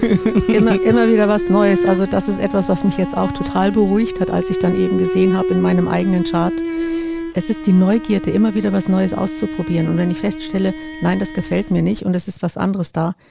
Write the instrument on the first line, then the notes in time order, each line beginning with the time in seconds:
viola
0.00 F#4
1.35 F4
2.03 C#4
3.98 F#4
5.99 E4
7.35 D#4